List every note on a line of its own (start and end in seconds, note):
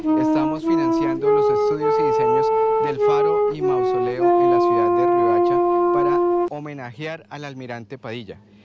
0.00 0.59 D#4
0.59 1.18 E4
1.18 1.76 G#4
1.76 2.94 A4
2.94 3.52 G#4
3.56 4.13 F#4
4.13 6.48 F4